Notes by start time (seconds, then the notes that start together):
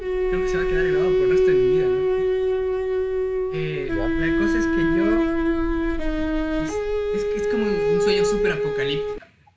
0.00 F#4
3.88 E4
5.98 D#4
6.69 G#4